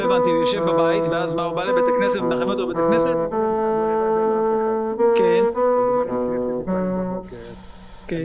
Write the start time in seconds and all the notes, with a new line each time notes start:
0.00 B3
0.54 E3
1.64 B3
2.16 B2
2.73 E3
3.30 A3
4.97 A#3
5.53 B3
6.06 B2
6.66 F#3